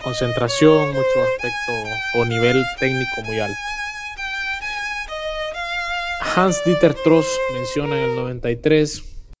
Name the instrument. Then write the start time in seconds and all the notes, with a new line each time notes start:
violin
0.00 D#5
0.47 C#5
0.92 C5
1.38 G#5
1.84 G5
2.30 F5
2.77 G5
3.23 G#5
4.17 G5
4.61 G#5
5.08 D#5
5.53 F5
6.23 D#5
6.47 D5
6.95 C5
7.82 A#4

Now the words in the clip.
concentración, mucho aspecto o nivel técnico muy alto. Hans Dieter Tross menciona en el 93,